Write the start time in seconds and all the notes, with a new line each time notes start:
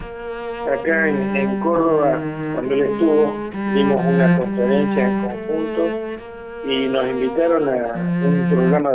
0.00 A#3
0.86 G3
1.76 D#3
2.63 G#3
3.53 G3
3.97 F3
4.42 G3
5.30 A3
6.18 A#3
7.94 F3